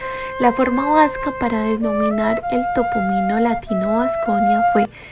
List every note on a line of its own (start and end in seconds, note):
0.00 1.79 C5
1.81 2.10 D5
2.10 2.40 E5
2.41 3.62 F5
3.66 4.25 E5
4.25 4.85 F5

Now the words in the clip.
La forma vasca para denominar el topomino latino Vasconia fue